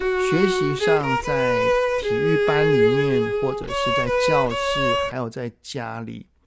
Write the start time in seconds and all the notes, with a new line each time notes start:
0.00 F#4
0.79 G#4
1.02 A#4
1.23 B4
2.02 G#4
3.68 C#5
4.06 B4
4.50 C#5